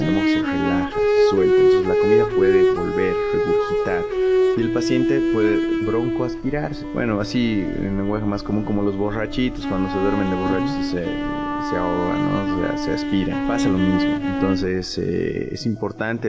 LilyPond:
\new Staff \with { instrumentName = "viola" } { \time 4/4 \tempo 4 = 131 dis'4 cis'4 gis'4 fis'4 | gis'4 fis'4 gis'2~ | gis'4 fis'4 e'2~ | e'2 d'2~ |
d'1~ | d'4 cis'2. | d'1~ | d'4 cis'4 d'4 cis'4 | }